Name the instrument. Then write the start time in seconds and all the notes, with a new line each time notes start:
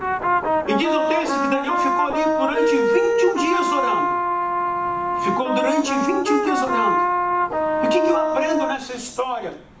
trombone
0.00 F#4
0.22 F4
0.44 D#4
0.65 C#4
0.83 D#4
1.27 C#4
1.68 F4
2.12 D#4
2.53 A#4
3.35 F4
5.44 D#4
5.84 C#4
6.25 G#4
6.46 F#4
6.67 F4
7.52 D#4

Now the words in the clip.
E diz o texto que Daniel ficou ali durante 21 dias orando. Ficou durante 21 dias orando. E o que, que eu aprendo nessa história?